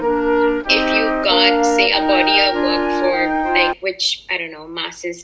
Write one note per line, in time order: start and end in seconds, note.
0.00 0.62 A#3
0.00 0.64 D4
0.00 0.62 A#4
0.00 0.64 A#4
0.64 1.28 C4
0.64 1.25 D#4
0.64 1.26 G4
0.64 1.26 D#5
1.25 1.90 A#3
1.25 1.87 D4
1.25 3.44 A#4
1.25 1.88 F5
1.90 2.52 D#4
1.90 2.51 D#4
1.90 2.53 G5
2.51 3.14 D4
2.51 3.13 F4
2.51 3.12 G#5
3.12 3.44 D#4
3.12 3.73 D#4
3.12 3.73 G5
3.44 3.73 F4
3.44 3.73 C5